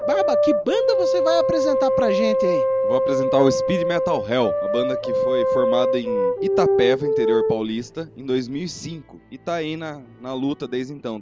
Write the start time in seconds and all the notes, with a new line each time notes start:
0.00 D5
0.66 C5
4.41 D5
5.03 C5
6.04 B4
6.36 G4
6.99 A4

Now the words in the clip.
Barba, que banda você vai apresentar pra gente aí? Vou apresentar o Speed Metal Hell, uma banda que foi formada em Itapeva, interior paulista, em 2005 e tá aí na, na luta desde então.